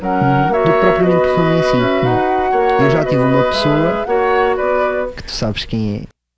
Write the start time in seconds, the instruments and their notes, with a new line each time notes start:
0.00 bassoon F#3, clarinet C#4, oboe A#4, flute F#5
0.47 bassoon A#3, clarinet F#4, oboe C#5, flute E5
1.02 bassoon B3, oboe B4, flute D#5
1.76 bassoon C#4, flute E5
2.04 bassoon D#4, flute F#5
2.50 bassoon A#3, oboe C#5
2.80 flute E5
3.05 bassoon B3, oboe B4, flute D#5
3.53 bassoon G#3, clarinet G#4, flute E5
4.04 bassoon A#3, clarinet F#4, oboe C#5, flute F#5
4.56 bassoon B3, oboe B4, flute D5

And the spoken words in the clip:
Uhum. do que propriamente o filme em si. Yeah. Eu já tive uma pessoa que tu sabes quem é,